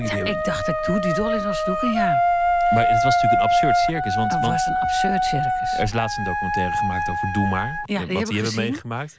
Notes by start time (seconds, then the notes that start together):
0.00 D#5
1.94 F5
3.92 F#5
5.92 G#5